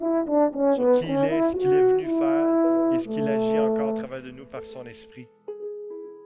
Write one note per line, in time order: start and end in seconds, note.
0.00 0.26 E4
0.26 0.52 D4
0.52 0.77 C#4
0.77 1.03 B3
1.06 1.28 C#4
1.28 1.53 E4
1.53 2.02 F#4
2.02 3.05 E4
3.05 4.07 A3